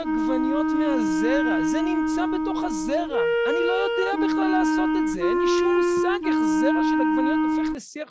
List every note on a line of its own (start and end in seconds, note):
0.00 3.10 D#4
3.10 4.12 A#4
4.12 5.16 D#4
5.17 6.20 F4
6.20 7.75 D#4